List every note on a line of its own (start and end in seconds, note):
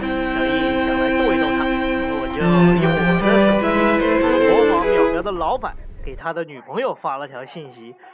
0.00 2.40 C4
0.00 2.40 E4
0.00 3.20 C5
0.00 2.39 G5
2.39 2.76 F3
2.39 2.80 F4
2.39 2.79 A5
2.76 2.96 E3
2.76 3.60 G4
2.76 3.21 G5
2.99 3.19 F3
3.20 3.60 G3
3.20 4.20 B4
3.20 3.61 D5
3.60 4.00 G#3
3.60 5.20 E4
3.60 3.99 E5
3.99 4.20 A3
3.99 4.79 C5
4.21 4.41 B3
4.21 4.31 A4
4.31 4.39 G#4
4.39 4.58 C4
4.39 4.79 A4
4.58 4.78 D4
4.80 5.20 E4
4.80 5.21 G#4
4.80 5.21 B4